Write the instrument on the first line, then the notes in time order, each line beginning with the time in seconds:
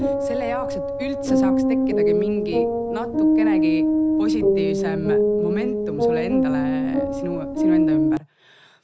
tuba
0.00 C#4
1.27 C4
1.89 G#3
2.52 A#3
3.13 D#4
4.40 G3
5.03 G#3
5.98 A#3
6.29 C4
6.93 C#4
7.55 D#4